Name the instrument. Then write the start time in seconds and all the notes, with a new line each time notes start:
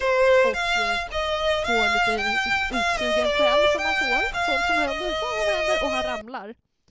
violin
0.00 C5
0.53 F5
1.11 D#5
1.64 F5
2.17 G5
2.72 F5
2.97 D#5
3.24 D5
3.78 G5
4.33 F5
4.87 D#5